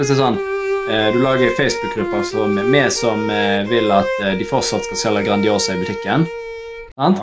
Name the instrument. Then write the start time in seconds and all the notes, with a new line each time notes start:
violin
0.00 G#4
0.33 G4
0.99 C5
1.66 A#4
1.98 F4
2.30 G4
2.95 A#4
3.65 C5
4.24 A#4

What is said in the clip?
Hvis det er sånn eh, du lager Facebook-grupper som vi som eh, vil at eh, de fortsatt skal selge Grandiosa i butikken. Sant?